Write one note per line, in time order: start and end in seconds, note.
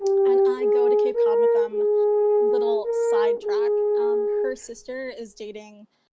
0.00 0.57 G4
0.57 1.14 G#4
1.14 1.70 A#4
1.70 2.84 G#4
2.84 3.41 A#4
3.42 4.56 G#4